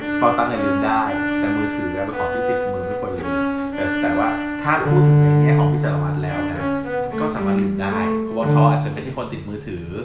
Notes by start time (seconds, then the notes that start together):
0.00 D4
0.54 C#4
1.06 D4
2.12 B3
3.21 C#4
3.72 D4
4.84 D3
6.29 D4
6.57 C#4
6.84 B3
7.12 A3
7.37 G3
7.90 A3
8.43 D3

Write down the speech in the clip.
เป๋าตังค์เนี่ยลืมได้แต่มือถือเป็นของที่ติดมือไม่ควรลืมแต่แต่ว่าถ้าพูดถึงในแง่ของพี่สารวัตรแล้วนะก็สามารถลืมได้ เพราะว่าเขาอาจจะไม่ใช่คนติดมือถือ